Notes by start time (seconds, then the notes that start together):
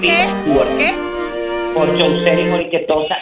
0.00 G3 A#3 G4 D#5
0.44 A3 C4
0.87 A#3 D4 F4 D5
1.14 D#4
1.30 F4 A#4
1.75 F3 C5
2.19 D#4 A4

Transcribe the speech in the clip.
¿Qué? ¿Por qué? Por Chaucer y Moriquetosa